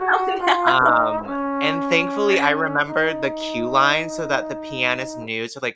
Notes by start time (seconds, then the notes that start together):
0.00 F#4
0.40 F4
0.83 D#4
1.24 C#4
2.86 D#4